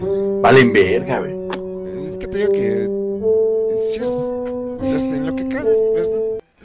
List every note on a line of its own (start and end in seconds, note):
0.00 0.79 G3
0.81 2.40 F#3
2.40 3.20 G3
3.20 3.99 A3
3.99 4.79 B3
4.80 5.60 C4
5.62 6.40 A3